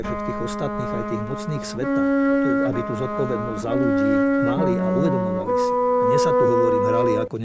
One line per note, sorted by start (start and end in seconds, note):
0.03 1.79 G#3
1.79 2.70 C#4
2.71 3.62 G#3
3.67 4.55 C#4
4.55 5.44 F#3
5.44 7.26 B3